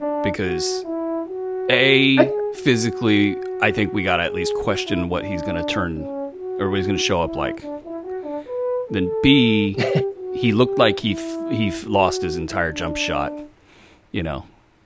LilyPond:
\new Staff \with { instrumentName = "horn" } { \time 4/4 \tempo 4 = 142 d'4 fis'4 e'4 fis'4~ | fis'4 gis'4 fis'2~ | fis'2 gis'4 fis'8 e'8 | d'2 cis'4 fis'4~ |
fis'4 e'4 d'8 e'8 fis'8 d'8 | b'4 a'2 g'4 | fis'4 g'4 e'2 | fis'4. e'8 d'2 | }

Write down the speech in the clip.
because a I, physically, I think we got to at least question what he's going to turn or what he's going to show up like. Then B, he looked like he f- he f- lost his entire jump shot. You know,